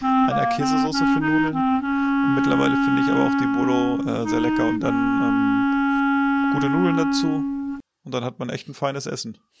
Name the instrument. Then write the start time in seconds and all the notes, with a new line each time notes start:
clarinet
0.01 C4
0.29 A#3
0.58 C4
0.91 C#4
1.20 D#4
1.51 C4
1.80 C#4
4.21 D#4
4.79 C#4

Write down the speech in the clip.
einer Käsesoße für Nudeln. Und mittlerweile finde ich aber auch die Bolo äh, sehr lecker. Und dann ähm, gute Nudeln dazu. Und dann hat man echt ein feines Essen.